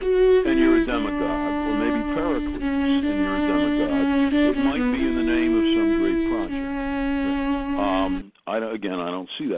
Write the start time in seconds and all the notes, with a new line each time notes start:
0.01 F#4
0.44 E4
0.89 D4
2.60 C#4
3.02 D4
3.89 C#4
4.31 D4
4.53 C#4
4.75 B3
4.99 E4
6.48 C#4